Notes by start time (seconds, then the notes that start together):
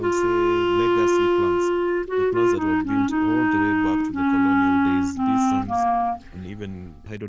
0.00 F4
2.07 F#4
2.32 F4
2.56 D#4
2.84 C#4
3.08 D#4
4.11 C#4
5.14 C4
5.66 A#3